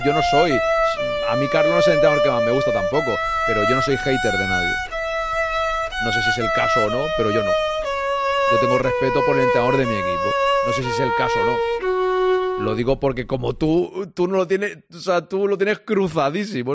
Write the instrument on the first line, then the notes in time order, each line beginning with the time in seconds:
violin
0.00 F5
0.49 E5
0.96 D5
2.93 E5
3.89 F#5
4.90 E5
5.91 F#5
6.40 E5
6.87 D#5
7.84 C#5
8.83 B4
9.83 C#5
10.82 A#4
11.80 F#4